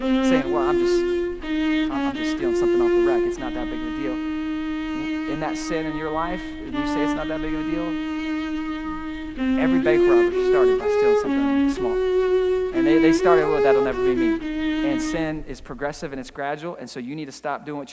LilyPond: \new Staff \with { instrumentName = "viola" } { \time 4/4 \tempo 4 = 125 c'4 f'2 dis'4 | cis'8 dis'8 f'2 dis'4~ | dis'1~ | dis'2 d'4 dis'4~ |
dis'2.~ dis'8 c'8~ | c'8 f'4 fis'4 gis'4 cis'8~ | cis'8 fis'2 e'4 fis'8 | gis'4 fis'8 e'8 dis'2 | }